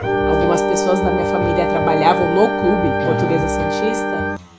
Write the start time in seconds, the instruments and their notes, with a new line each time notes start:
0.00 tuba G3, trombone D4, horn A#4, trumpet G5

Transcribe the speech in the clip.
algumas pessoas da minha família trabalhavam no clube. Portuguesa Santista,